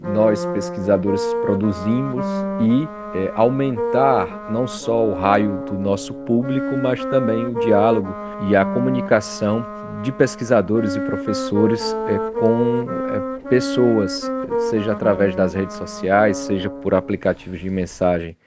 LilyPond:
\new Staff \with { instrumentName = "bassoon" } { \time 4/4 \tempo 4 = 112 f2 ais4 gis4 | g4 gis2 ais4 | gis4 cis2. | cis'4 c'4 ais4 gis4 |
g4 gis2. | cis'4 c'8 ais8 a4 ais4 | c'4 cis'4. c'8 ais8 gis8 | fis4 gis4 cis2 | }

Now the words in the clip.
nós pesquisadores produzimos e é, aumentar não só o raio do nosso público, mas também o diálogo e a comunicação de pesquisadores e professores é, com é, pessoas, seja através das redes sociais, seja por aplicativos de mensagem